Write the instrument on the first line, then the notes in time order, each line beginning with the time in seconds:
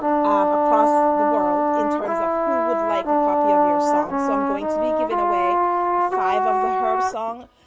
trombone
0.00 D4
2.07 E4
3.05 D4
4.09 C#4
4.59 D#4
5.10 F4
6.11 F#4